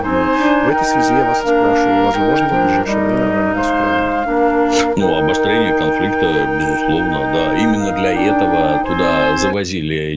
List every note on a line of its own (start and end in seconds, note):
0.00 0.38 C4
0.00 1.41 D#4
0.00 0.72 C5
0.00 0.71 G#5
0.38 0.73 D4
0.71 1.45 D#4
0.71 3.55 A#4
0.71 1.41 G5
1.43 2.15 A#3
1.43 2.12 D4
1.43 2.13 F5
2.12 2.50 D#3
2.12 2.48 D#4
2.12 2.84 G5
2.50 2.85 F3
2.50 2.85 D4
2.85 3.56 G3
2.85 4.23 D#4
2.85 3.53 D#5
3.53 4.26 G#3
3.53 4.26 C5
3.53 4.95 F5
4.23 4.97 A#3
4.23 4.94 D4
4.23 8.83 A#4
4.97 7.06 D#3
4.97 9.54 D#4
4.97 7.79 G5
7.06 8.12 D#4
7.79 8.14 F5
8.13 8.84 D4
8.13 8.84 G5
8.83 9.54 C4
8.83 9.53 C5
8.83 9.54 G#5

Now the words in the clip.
дни. В этой связи я вас и спрашиваю, возможно ли в ближайшее время война с Украиной? Ну, обострение конфликта, безусловно, да. Именно для этого туда завозили